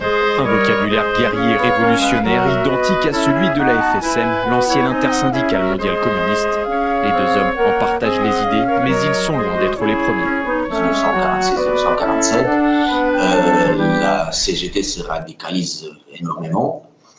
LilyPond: <<
  \new Staff \with { instrumentName = "flute" } { \time 4/4 \tempo 4 = 135 dis''2. f''4~ | f''4 fis''8 e''8 dis''4 e''4 | fis''8 a''8 gis''4 fis''4 gis''8 fis''8 | e''4 dis''2 f''4~ |
f''4 fis''4 gis''8 fis''8 f''4 | dis''2 cis''2 | e''4 fis''4 d''4 e''4 | fis''4. g''8 a''8. c''16 b'4 | }
  \new Staff \with { instrumentName = "oboe" } { \time 4/4 c''4 cis''4 c''4 cis''4~ | cis''8 b'8 ais'4 b'4 a'8 gis'8 | fis'4 b'4. cis''8 dis''4 | gis'8 ais'8 c''2 cis''4~ |
cis''2 dis''4. cis''8~ | cis''4 c''4 gis'2 | cis''2 b'4 a'4~ | a'4 b'4 a'4 g'4 | }
  \new Staff \with { instrumentName = "clarinet" } { \time 4/4 gis'4 ais'4 gis'2 | cis'4 fis'2 e'4 | b4 e'4 fis'8 e'8 dis'4 | e'8 fis'8 gis'2.~ |
gis'4 ais'4 gis'4. ais'16 b'16 | ais'4 gis'8 fis'8 e'4. dis'8 | cis'4 fis'2 e'4 | d'1 | }
  \new Staff \with { instrumentName = "bassoon" } { \time 4/4 gis4 g4 gis4 cis'8 b8 | ais8 gis8 fis4 b4 cis'4 | dis'4 e'4 b4 c'4 | cis'4 gis2 cis'4 |
c'4 ais4 c'4 cis'4 | fis4 gis4 cis4 cis'8 b8 | a8 gis8 fis4 b4 cis'4 | d'4 b4 fis4 g4 | }
>>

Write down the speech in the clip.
Un vocabulaire guerrier révolutionnaire identique à celui de la FSM, l'ancienne intersyndicale mondiale communiste. Les deux hommes en partagent les idées, mais ils sont loin d'être les premiers. 1946-1947, euh, la CGT se radicalise énormément.